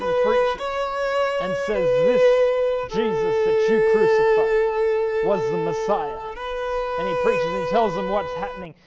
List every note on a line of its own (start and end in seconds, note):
0.00 0.58 B4
0.58 1.73 C#5
1.73 2.88 B4
2.88 6.35 A4
6.35 8.65 B4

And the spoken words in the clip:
and preaches and says, This Jesus that you crucified was the Messiah and he preaches and he tells them what's happening.